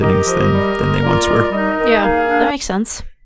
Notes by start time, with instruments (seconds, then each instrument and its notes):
0.00 bassoon D#3, clarinet G4, oboe A#4, flute D#5
0.25 bassoon F3
0.51 bassoon G3
0.79 bassoon G#3
1.01 bassoon A#3, clarinet F4, flute D5
1.27 bassoon G#3
1.49 bassoon G3, clarinet D#4, flute D#5
1.78 bassoon D#3
2.01 bassoon A#3, oboe G#4, flute F5
2.26 clarinet D4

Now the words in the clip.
innings than than they once were. Yeah, that makes sense.